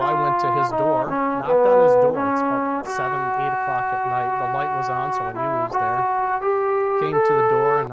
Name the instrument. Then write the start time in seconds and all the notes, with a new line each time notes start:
trombone
0.00 F4
0.70 D#4
1.08 C#4
1.44 B3
2.13 C#4
2.85 F#4
5.34 E4
5.72 F#4
6.41 G4
7.12 A4